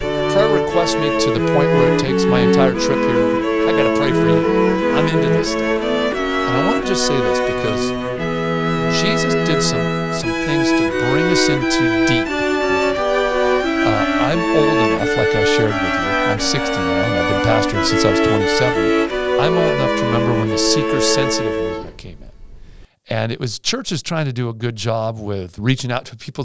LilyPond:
<<
  \new Staff \with { instrumentName = "violin" } { \time 4/4 \tempo 4 = 88 d''4 cis''4 b'4 a'4 | b'4 cis''4 b'2 | cis''8 d''8 e''4 dis''2 | e''2. gis''4 |
fis''4 g''4 a''4 g''4~ | g''4 a''4 fis''4 g''4 | fis''2 e''4 fis''8 e''8 | d''2 cis''2 | }
  \new Staff \with { instrumentName = "violin" } { \time 4/4 a'2 gis'4 fis'4 | e'1~ | e'4 fis'2. | gis'2. b'4~ |
b'2 d''2 | e''4 cis''4 a'4 e''4 | d''2 b'16 a'4.~ a'16 | b'2 a'2 | }
  \new Staff \with { instrumentName = "viola" } { \time 4/4 fis'4 e'4. d'8 cis'4 | b4 a4 gis8 a8 b8 gis8 | a8 b8 cis'4 b2~ | b2. e'4 |
fis'4 e'4 fis'4 g'8 fis'8 | e'8 d'8 e'4 d'2 | cis'4 d'4 e'4 d'8 e'8 | fis'4 e'2. | }
  \new Staff \with { instrumentName = "cello" } { \time 4/4 d4 a4 e4 fis4 | gis4 a4 e8 fis8 gis8 e8 | a4 ais4 b4 b,4 | e2. e'4 |
dis'4 e'4 d'8 cis'8 b4 | cis'4 a4 d'4 cis'8 b8 | ais4 b4 cis'4 d'8 cis'8 | b8 a8 gis4 a2 | }
>>